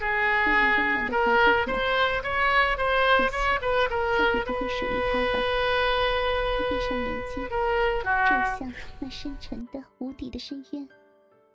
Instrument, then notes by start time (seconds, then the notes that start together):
oboe
0.00 G#4
1.11 A#4
1.67 C5
2.23 C#5
2.77 C5
3.31 C#5
3.61 B4
3.90 A#4
4.45 B4
7.50 A#4
8.04 F#4